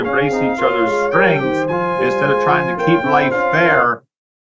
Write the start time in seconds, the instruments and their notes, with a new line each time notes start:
0.00 trombone C#4, tuba C#4, horn G#4, trumpet F5
0.30 tuba C4, trombone D#4
0.57 tuba A#3, trombone F4, horn C#5
0.85 tuba G#3
1.11 tuba G3, trombone A#4, trumpet G5
1.39 tuba D#3, trombone G4, horn C5
1.67 tuba F3, trombone F4, trumpet G#5
1.97 tuba G3
2.22 tuba G#3
2.47 tuba F3
2.76 tuba A#3, horn C#5, trumpet G5
3.01 tuba C4, trombone E4, horn C5
3.31 tuba C#4, trombone F4, trumpet F5
3.59 horn A#4